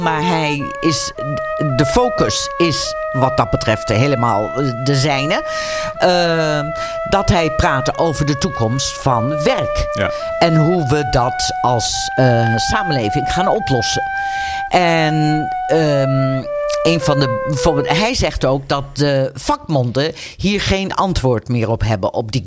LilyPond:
\new Staff \with { instrumentName = "flute" } { \time 4/4 \tempo 4 = 106 a'4 cis''4 dis''4 e''8 dis''8 | cis''4 dis''4 e''2~ | e''4 dis''4. e''16 fis''16 e''4~ | e''4 dis''4 cis''2 |
d''2 e''4 fis''4~ | fis''4 g''2 fis''4 | g''2 fis''2 | e''4 d''4 c''4 b'4 | }